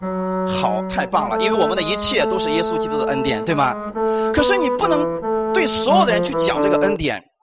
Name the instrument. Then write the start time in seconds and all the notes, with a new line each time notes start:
bassoon
0.01 F#3
1.12 G#3
1.29 A3
1.74 G#3
2.17 A3
3.48 G#3
3.93 A3
4.34 B3
4.80 E3
5.21 A3
5.88 G3
6.07 F3
6.30 E3
6.52 D3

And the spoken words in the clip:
好，太棒了！因为我们的一切都是耶稣基督的恩典，对吗？可是你不能对所有的人去讲这个恩典，